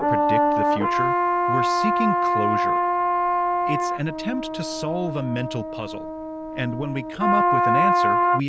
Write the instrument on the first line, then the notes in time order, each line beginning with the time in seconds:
trombone
0.00 D4
0.81 F4
4.00 D#4
7.20 F4